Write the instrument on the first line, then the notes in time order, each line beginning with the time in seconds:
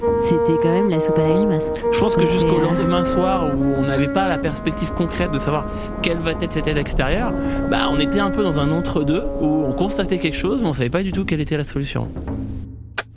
bassoon
0.00 A#3
0.90 D#3
1.81 A#3
2.68 C4
3.58 C#4
4.45 G#3
7.19 C#4
8.95 C#3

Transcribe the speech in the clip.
c'était quand même la soupe à la grimace. Je pense que jusqu'au lendemain soir où on n'avait pas la perspective concrète de savoir quelle va être cette aide extérieure, bah on était un peu dans un entre-deux où on constatait quelque chose mais on savait pas du tout quelle était la solution.